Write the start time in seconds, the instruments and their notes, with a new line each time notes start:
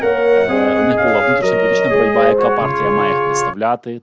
0.00 tuba A#3, trombone A#4, horn C#5, trumpet F#5
0.47 tuba C4, trombone G#4, horn D#5
0.96 tuba C#4, trumpet F5
1.20 horn C#5
1.40 tuba F#3, trombone A#4, trumpet D#5
1.89 tuba G#3, trombone G#4
2.13 horn C5
2.37 trombone F#4, trumpet C#5
2.57 tuba C#3, trombone F4, horn G#4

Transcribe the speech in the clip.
е, у них була внутрішня політична боротьба, яка партія має їх представляти.